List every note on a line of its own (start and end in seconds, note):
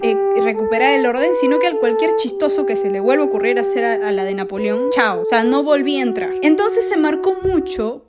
0.00 0.54 G4
0.54 1.10 A4
1.13 1.70 B4
1.70 2.26 A4
2.27 4.53 G4
4.55 5.10 B4
5.10 5.66 A4
5.66 7.92 F#4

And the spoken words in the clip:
eh, recuperar el orden, sino que al cualquier chistoso que se le vuelva a ocurrir hacer a, la de Napoleón, chao, o sea, no volví a entrar. Entonces se marcó mucho